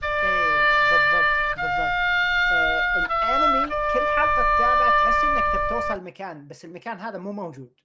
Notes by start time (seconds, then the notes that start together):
0.02 D5
1.57 F5
3.08 E5
3.69 D5